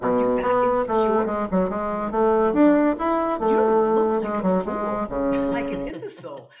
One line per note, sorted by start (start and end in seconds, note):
0.01 0.41 B2
0.41 0.84 B3
0.88 1.26 A3
1.26 1.47 G#3
1.51 1.69 F#3
1.69 2.11 G#3
2.11 2.53 A3
2.53 2.95 D4
2.98 3.39 E4
3.39 4.22 A3
4.22 4.42 G#3
4.42 4.63 F#3
4.65 5.07 G#3
5.09 5.90 C#3